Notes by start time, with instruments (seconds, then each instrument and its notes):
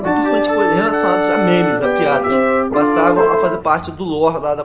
0.00 tuba D4, trombone F#4, horn D5, trumpet A5
0.24 trombone G4
0.48 trombone A4
0.92 trumpet F#5
1.81 tuba B3, trombone G4, trumpet G5
2.22 tuba C4, trumpet E5
2.30 horn C5
2.71 tuba D4, trombone F4, horn A4, trumpet D5
3.15 tuba A3, trombone E4, trumpet C5